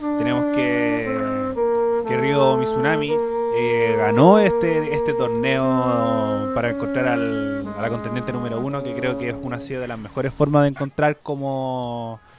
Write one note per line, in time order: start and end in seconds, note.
0.00 1.02 D4
1.04 1.54 C4
1.54 2.03 A#3
2.03 3.05 A3
3.07 5.59 A#3
5.59 6.61 C4
6.63 7.64 C#4
7.64 8.65 G#3
8.66 9.67 C#3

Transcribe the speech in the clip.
Tenemos que. Que Ryo Mizunami eh, ganó este, este torneo para encontrar al- a la contendiente número uno, que creo que es una de las mejores formas de encontrar como